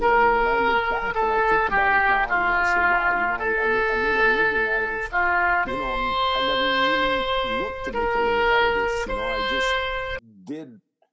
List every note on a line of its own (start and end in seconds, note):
0.00 1.13 A#4
1.14 1.70 A4
1.70 2.26 G4
2.28 3.39 F4
3.39 5.08 A4
5.11 5.66 F4
5.66 7.92 C5
7.93 9.06 A#4
9.08 10.19 C5